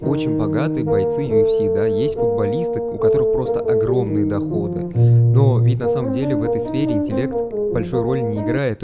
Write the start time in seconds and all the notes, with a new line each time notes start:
0.01 D#3
0.86 A#3
1.29 A3
2.16 A#3
2.98 A3
3.44 A#3
3.64 A3
3.85 G3
4.06 D#3
4.50 F3
4.94 A#2
5.82 A#3
6.01 C4
6.22 D4
6.44 A#3
6.64 D#4
6.86 D4
7.10 C4
7.31 A#3
7.51 G#3
7.70 F3
7.92 A#3
8.36 D#4